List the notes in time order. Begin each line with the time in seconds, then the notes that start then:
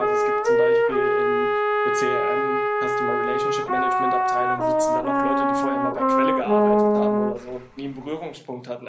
0.00 G#4
0.44 A#4
0.91 G#4
3.67 F#4
4.59 D#4
5.03 C#4
5.98 C4
6.44 G#3